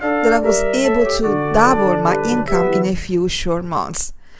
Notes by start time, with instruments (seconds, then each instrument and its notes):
0.00 tuba D4, trombone A4, horn D5, trumpet F5
0.42 tuba G3, trombone A#4, trumpet E5
0.82 tuba A3, trombone A4, horn C#5
1.04 trombone G4
1.21 tuba D3, trombone F#4, horn A4, trumpet D5
1.64 tuba F#3, trombone D4
1.84 tuba D3
2.06 tuba G3, trumpet B4
2.29 tuba F#3
2.46 tuba G3, trombone B3, horn G4, trumpet E5
2.66 tuba E3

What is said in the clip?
that I was able to double my income in a few short months,